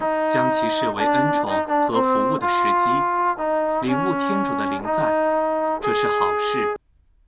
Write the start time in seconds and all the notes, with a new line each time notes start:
0.00 D#4
0.98 D4
1.47 D#4
1.68 D4
1.92 C4
2.41 F4
3.37 D#4
3.86 C#4
4.84 D#4
5.82 G#4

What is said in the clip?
将其视为恩宠和服务的时机，领悟天主的灵在，这是好事。